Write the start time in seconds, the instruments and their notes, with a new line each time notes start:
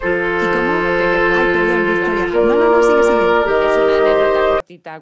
0.00 bassoon F3, clarinet F4, oboe A4, flute C5
2.31 bassoon A#3, oboe A#4, flute D5
3.44 bassoon D#3, clarinet G4, flute D#5
4.04 oboe C5